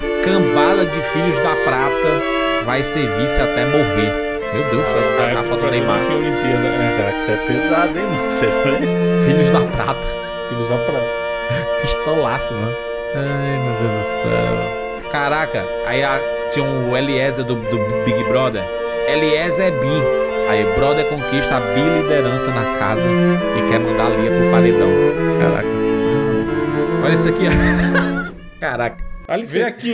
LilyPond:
<<
  \new Staff \with { instrumentName = "violin" } { \time 4/4 \tempo 4 = 68 d''2 e''4 f''4~ | f''4 e''4 d''4 f''4 | g''4 f''4 dis''4 d''4~ | d''2. f''4~ |
f''4 d''2. | c''4 d''4 c''4 f''4 | g''8 f''8 e''4 d''4 c''4 | b'4 a'4 f'2 | }
  \new Staff \with { instrumentName = "violin" } { \time 4/4 a'4 ais'4 b'8 cis''8 d''4~ | d''4 c''4 ais'2~ | ais'4 c''4 a'4 ais'4~ | ais'2. c''4~ |
c''4 ais'2. | c''4 ais'4 c''2 | d''4. c''4 b'4 a'8~ | a'8 gis'8 e'2 d'8 cis'8 | }
  \new Staff \with { instrumentName = "viola" } { \time 4/4 f'4 g'2 a'4~ | a'4. g'8 f'2 | dis'8 d'8 c'4 f'2~ | f'1~ |
f'1~ | f'2~ f'8 g'8 a'4 | g'2 f'8 e'4 f'8~ | f'8 e'16 d'16 cis'4 a2 | }
  \new Staff \with { instrumentName = "cello" } { \time 4/4 d'4 g'8 f'8 e'4 d'4~ | d'4 a4 ais8 c'8 d'4 | dis'4 a4 f4 ais4~ | ais2. a4~ |
a4 ais2. | a4 ais4 a2 | b4 c'4 f8 gis8 a8 f8 | d8 e8 a,4 d8 e8 f4 | }
>>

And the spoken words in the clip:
Cambada de filhos da prata vai ser vice até morrer. Meu Deus do céu, os caras. A foto do Brasil Neymar. não tinha Olimpíada, é. Cara, que isso é pesado, hein, mano? Você foi? Filhos da prata. Filhos da prata. Pistolaço, né? Ai, meu Deus do céu. Caraca, aí a- tinha o Eliezer do, do Big Brother. Eliezer é bi. Aí, brother conquista a bi liderança na casa e quer mandar a Lia pro paredão. Caraca. Não. Olha isso aqui, ó. Caraca. Olha isso Vê a aqui.